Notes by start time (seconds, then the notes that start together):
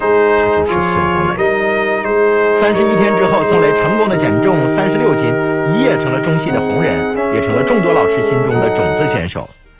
0.00 G#3 D#4 G#4 C5
0.67 F3 F4 C#5
1.36 G3 D#4 A#4 D#5
2.03 G#3 G#4 C5
2.72 G3 A#4 C#5
3.40 G#3 G#4 C5
4.10 D#3 G4 A#4
6.47 C4 G#4 F#5
7.14 C#4 E5
7.50 B3
7.84 A3 A4
8.18 G#3
8.50 F#3 D#4 F#5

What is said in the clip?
他就是孙红雷。三十一天之后，孙雷成功的减重三十六斤，一夜成了中戏的红人，也成了众多老师心中的种子选手。